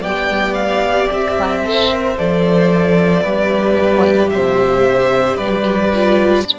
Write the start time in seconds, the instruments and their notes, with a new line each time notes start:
0.00 cello B3, viola G4, violin D5 G5
0.54 violin F5
1.10 cello C4, violin E5
1.64 viola A4, violin C5
1.90 viola A#4
2.17 cello F3, viola A4, violin D5
3.22 cello G3, viola G4, violin B4
4.29 cello C3, violin C5 E5
5.36 cello G3, violin B4 D5
5.93 viola F4